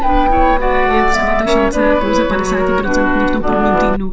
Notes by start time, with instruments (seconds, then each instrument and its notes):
0.00 bassoon B3, clarinet D4, oboe B4, flute G5
0.28 clarinet E4, oboe C#5
0.58 clarinet F#4, oboe D5, flute F#5
0.87 bassoon A3
1.12 bassoon G#3, clarinet B3, flute E5
1.44 bassoon A#3, clarinet C#4, oboe C#5
1.71 bassoon B3, clarinet D4, oboe B4, flute D5
2.00 clarinet E4, flute C#5
2.28 bassoon F#3, clarinet F#4
2.57 oboe A#4
2.83 bassoon B2, clarinet D4, oboe F#4, flute B4
3.40 bassoon D3, clarinet B3, oboe D4, flute F#4
3.71 bassoon E3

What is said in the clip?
tak je třeba ta šance pouze 50% v tom prvním týdnu